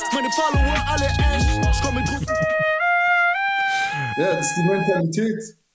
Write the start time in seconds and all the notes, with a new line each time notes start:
0.00 A#5
0.52 G#5
2.27 D#5
2.79 F5
3.34 G5
3.89 G#5